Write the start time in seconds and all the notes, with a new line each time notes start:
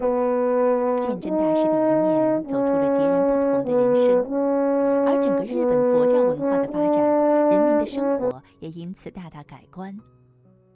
0.00 B3
1.23 D#4
2.44 C#4
3.64 B3
4.23 C#4
5.48 B3
6.36 C#4
6.68 D4
7.90 C#4
8.19 B3